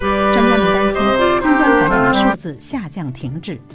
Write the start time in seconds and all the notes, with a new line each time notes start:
0.00 G3 G4 B4 D5
0.93 C3 C5 D#5
1.18 F4 D5
1.39 C4 D#4 G4 C5
1.64 A#3 D4
1.87 A3 C4 F4
2.12 G3 G4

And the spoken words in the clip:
专家们担心新冠感染的数字下降停滞，